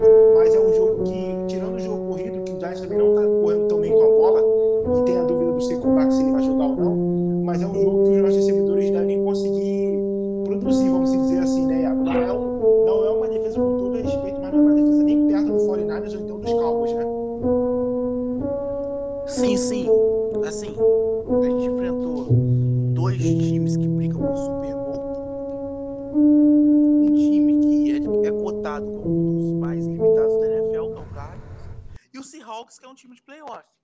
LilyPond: \new Staff \with { instrumentName = "tuba" } { \time 4/4 \tempo 4 = 62 a4 fis2 gis4 | a4 b4 c'4 f4 | g2. c'4~ | c'8 b8 a4 b8 cis'8 d'4 |
gis4 ais4 b4 cis'4 | b8 a8 gis8 a8 b4 b,4 | e4 cis'2 d'4~ | d'4 gis4 e4 a4 | }